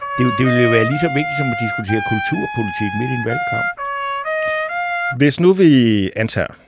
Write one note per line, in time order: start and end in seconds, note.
0.00 0.43 C#5
0.43 0.90 D#5
0.90 1.85 F5
1.87 2.33 G5
2.33 3.27 G#5
3.28 3.75 F5
3.77 4.24 C#5
4.24 4.68 D#5
4.68 5.16 F5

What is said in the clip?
det, det ville jo være lige så vigtigt som at diskutere kulturpolitik midt i en valgkamp. Hvis nu vi antager,